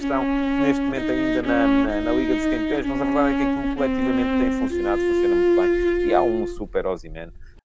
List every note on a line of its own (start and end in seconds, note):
0.00 0.94 C#4
0.96 1.43 D#4
1.44 1.88 C#4
1.88 2.82 D#4
2.83 3.76 C#4
3.76 4.70 C4
4.70 6.58 F4